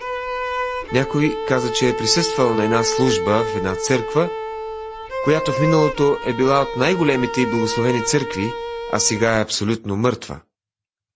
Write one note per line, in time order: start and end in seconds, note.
0.00 0.85 B4
0.87 5.09 A4
5.09 5.94 C5
5.94 9.32 A#4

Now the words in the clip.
Някой каза, че е присъствал на една служба в една църква, която в миналото е била от най-големите и благословени църкви, а сега е абсолютно мъртва.